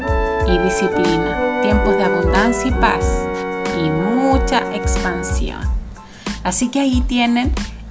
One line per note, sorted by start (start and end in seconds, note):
0.00 0.91 C#4
0.00 0.91 E4
0.00 1.37 A4
0.00 0.45 A5
0.47 0.91 G5
0.91 1.34 D4
0.91 2.23 D4
0.91 2.26 F#5
1.34 1.79 B3
1.34 2.72 B4
1.83 2.73 G3
2.23 2.45 C#4
2.23 2.70 E5
2.47 2.70 B3
2.70 5.45 F#3
2.70 5.44 C#4
2.70 5.45 A#4
2.70 5.40 F#5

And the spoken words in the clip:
y disciplina, tiempos de abundancia y paz y mucha expansión. Así que ahí tienen